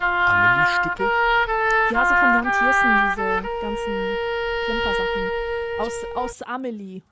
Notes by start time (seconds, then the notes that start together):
0.00 F4
0.99 A#4
1.47 A4
1.93 F4
2.44 G4
3.16 A4
3.43 A#4